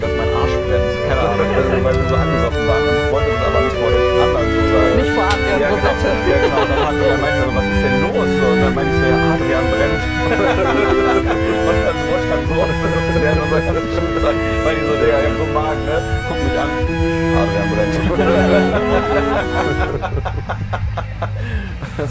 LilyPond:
<<
  \new Staff \with { instrumentName = "violin" } { \time 4/4 \tempo 4 = 96 d''2. e''4 | fis''4 e''4 d''4 e''4 | fis''4 g''2 fis''4 | g''4 fis''4 g''4 fis''4~ |
fis''4 e''4 fis''2 | gis''2 e''2~ | e''4 fis''2 gis''4~ | gis''4 fis''4 e''4 fis''4 | }
  \new Staff \with { instrumentName = "violin" } { \time 4/4 a'4 b'2~ b'8 cis''8 | d''4 cis''4 b'4 a'4~ | a'4 b'2 a'8 c''8 | b'4 a'4 g'4 c''4 |
b'4 g'4 c''4 b'4~ | b'2 cis''2~ | cis''2 b'2~ | b'4 a'4 gis'4 fis'4 | }
  \new Staff \with { instrumentName = "viola" } { \time 4/4 fis'2 g'2 | a'4. g'8 fis'4 e'4 | d'1~ | d'4 cis'8 dis'8 e'2 |
dis'4 e'2 dis'4 | e'1~ | e'2 dis'4 e'4 | dis'4 cis'4 b8 cis'8 dis'4 | }
  \new Staff \with { instrumentName = "cello" } { \time 4/4 d'8 c'8 b8 a8 g8 fis8 e4 | d4 a4 b4 cis'4 | d'8 c'8 b8 a8 b8 c'8 d'4 | g4 fis4 e4 b8 a8 |
b8 c'4. a4 b4 | e2 a2~ | a2 b4 e4~ | e4 fis4 gis8 a8 b8 ais8 | }
>>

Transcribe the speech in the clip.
dass mein Arsch brennt. Keine Ahnung, weil- weil wir so angesoffen waren. Und ich wollte das aber nicht vor dem anderen so sagen. Nicht vor Adrian Ja, genau. Rosette. Ja, genau. Und dann, und dann meinte ich so, was ist denn los? So, und dann meinte ich so, ja, Adrian brennt. und das Wort dann so oft benutzt während unserer ganzen Schulzeit. Meinte ich so, Digga, ich hab so einen Magen, ne? Guck mich an. Adrian brennt. das